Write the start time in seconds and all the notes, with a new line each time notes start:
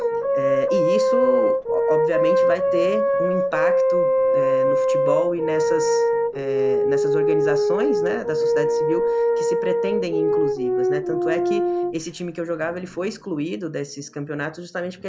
0.00 A#4
0.22 C#5
0.67 C5
1.65 A#4
2.11 C5
2.57 C#5
3.51 C5
5.38 A#4
6.33 G#4
8.24 A#4
10.08 G#4
10.55 F#4
11.02 F4